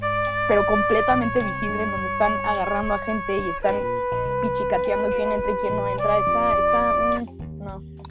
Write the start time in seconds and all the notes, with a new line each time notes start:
0.01 D5
1.21 C#5
3.62 B4
5.98 D5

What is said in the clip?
pero completamente visible, en donde están agarrando a gente y están pichicateando quién entra y quién no entra, está, está, mm, no.